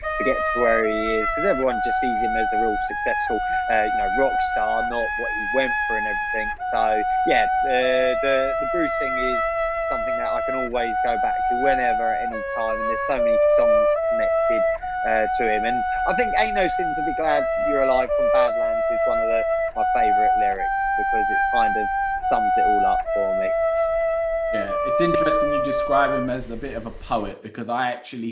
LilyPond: \new Staff \with { instrumentName = "flute" } { \time 4/4 \tempo 4 = 73 dis''4 e''4 fis''4. gis''8 | fis''2 gis''2 | fis''4. e''2~ e''8~ | e''4 fis''2 cis''4 |
d''4 e''4 fis''2~ | fis''4 e''4 d''8 e''4. | fis''4 g''2 fis''4 | e''2 d''2 | }